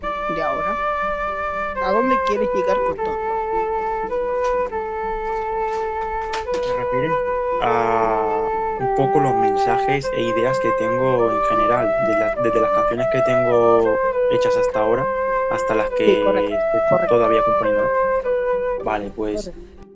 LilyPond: \new Staff \with { instrumentName = "flute" } { \time 4/4 \tempo 4 = 102 d''2. c''4 | b'4 a'2 b'4 | a'2. b'4~ | b'4 a'2 g'4~ |
g'4 c''2 d''4 | e''4 d''4 e''4 d''8 c''8 | b'4 c''2 b'4 | e''4 d''4 c''4 b'4 | }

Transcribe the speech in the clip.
de ahora? ¿A dónde quieres llegar con todo? ¿Te refieres a un poco los mensajes e ideas que tengo en general, desde las canciones que tengo hechas hasta ahora? hasta las que estoy todavía componiendo. Vale, pues